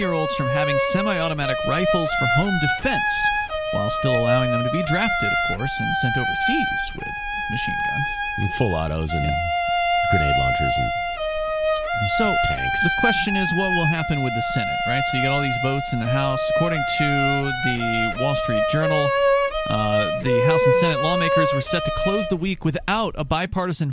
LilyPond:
\new Staff \with { instrumentName = "violin" } { \time 4/4 \tempo 4 = 86 cis''2 dis''4 f''8 fis''8 | gis''4 dis''2 f''4 | g''2 gis''2~ | gis''4 f''2. |
dis''4 f''4 g''4 gis''4 | f''2. dis''4 | f''4 fis''8 f''8 dis''4 cis''4 | dis''4 b'4 cis''4 dis''4 | }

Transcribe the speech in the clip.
year olds from having semi automatic rifles for home defense, while still allowing them to be drafted, of course, and sent overseas with machine guns. And full autos and Yeah. grenade launchers and So tanks. the question is what will happen with the Senate, right? So you got all these votes in the House. According to the Wall Street Journal, Uh, the House and Senate lawmakers were set to close the week without a bipartisan